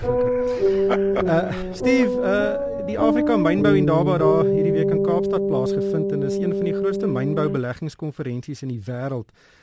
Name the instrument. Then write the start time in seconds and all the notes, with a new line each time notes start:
tuba
0.02 B3
0.59 G3
1.19 F#3
1.81 B3
2.38 C#4
2.98 D4
3.57 D3
4.18 G3